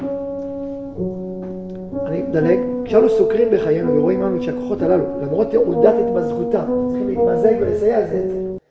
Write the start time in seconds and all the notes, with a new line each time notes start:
0.00 C#4
0.98 F#3
1.91 C#4
2.41 B3
2.89 A3
3.81 B3
4.79 C#4
5.73 A#3
6.66 B3
7.15 A#3
7.63 G#3
8.10 F#3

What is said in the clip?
אני מדלג, כשאנו סוקרים בחיינו ורואים לנו שהכוחות הללו, למרות תעודת התמזגותם, צריכים להתמזג ולסייע זה את זה.